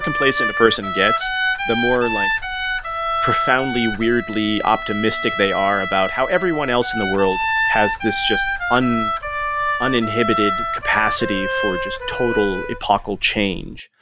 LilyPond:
\new Staff \with { instrumentName = "oboe" } { \time 4/4 \tempo 4 = 150 d''2 e''4 fis''4 | g''4 a''4 fis''4 e''4~ | e''4 fis''4 e''2~ | e''1~ |
e''4 fis''4 a''2 | g''4. f''8 e''4 d''4~ | d''4 e''2 d''4 | c''2 b'2 | }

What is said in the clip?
complacent a person gets, the more like profoundly weirdly optimistic they are about how everyone else in the world has this just un uninhibited capacity for just total epochal change.